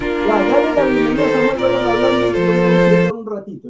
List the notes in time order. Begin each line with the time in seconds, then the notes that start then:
0.00 A#3 D4 F4 A#4
0.76 D#3 D#4 G4
1.15 A4 C5
1.54 A#2 F4 A#4 D5
2.32 F3 A4 C5